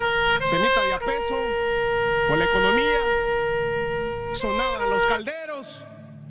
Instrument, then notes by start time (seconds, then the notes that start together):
oboe
0.00 A#4
0.40 C5
1.00 A#4
4.39 C5
4.79 A#4